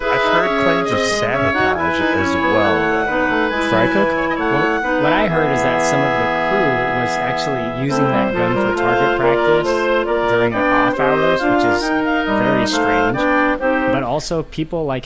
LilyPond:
<<
  \new Staff \with { instrumentName = "clarinet" } { \time 4/4 \tempo 4 = 137 e''2 dis''4 e''8 fis''8 | gis''2 fis''2 | gis''2 fis''4. e''8~ | e''1~ |
e''2 c''2 | f''4 d''4 c''4 d''4 | g''4 dis''4 f''4 g''8 f''8 | dis''4 f''4 g''4 c''4 | }
  \new Staff \with { instrumentName = "oboe" } { \time 4/4 b'4 cis''4 dis''4 cis''4 | b'4 cis''2 b'4~ | b'4. cis''16 dis''16 cis''4 b'4 | gis'1~ |
gis'2 e'4 a'8 ais'8 | c''4 ais'4 c''4 ais'4 | d''4 c''4. ais'4.~ | ais'4 c''4 d''4 g'4 | }
  \new Staff \with { instrumentName = "clarinet" } { \time 4/4 gis'2.~ gis'8 fis'8 | e'2. dis'4 | e'2. dis'4 | b1~ |
b2 c'4 f'4~ | f'1 | d'4 g'4 f'4 dis'4~ | dis'2 d'4 dis'4 | }
  \new Staff \with { instrumentName = "bassoon" } { \time 4/4 e'8 dis'8 cis'4 c'8 gis8 cis'8 dis'8 | e'8 dis'8 cis'8 b8 a4 b8 a8 | gis8 fis8 e4 a4 b4 | e1~ |
e2 a8 g8 f8 g8 | a4 ais4 a4 ais4 | b4 c'4 d'4 dis'4 | g4 a4 b4 c'4 | }
>>